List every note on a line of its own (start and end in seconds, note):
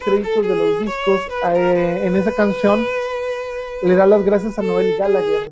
0.00 0.21 B4
0.23 0.43 A4
0.43 0.86 G#4
0.86 1.29 C#5
1.29 1.50 B4
1.54 1.75 A#4
1.75 4.58 B4
4.58 5.02 A4
5.04 5.47 G#4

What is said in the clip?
créditos de los discos, en esa canción le da las gracias a Noel Gallagher